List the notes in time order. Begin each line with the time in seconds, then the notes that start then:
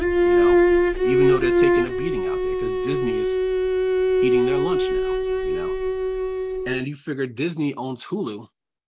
0.00 F4
0.95 F#4
1.39 F4
1.87 F#4